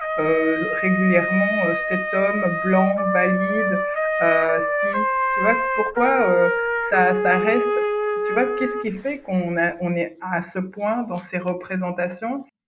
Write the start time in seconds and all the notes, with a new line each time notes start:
0.00 D#5
2.96 D5
3.95 D#5
4.48 D5
4.93 C5
5.96 A#4
6.92 G#4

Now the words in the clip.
euh, régulièrement euh, cet homme blanc, valide, euh, cis, tu vois, pourquoi euh, ça, ça reste, tu vois, qu'est-ce qui fait qu'on on est à ce point dans ces représentations?